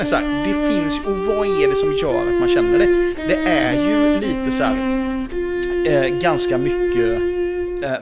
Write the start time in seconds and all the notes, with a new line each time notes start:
0.01 D4
1.03 G4
2.09 F4
3.17 D#4
3.69 D4
4.21 C4
5.31 F4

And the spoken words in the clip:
är så här, det finns, och vad är det som gör att man känner det? Det är ju lite så här, eh, ganska mycket, eh,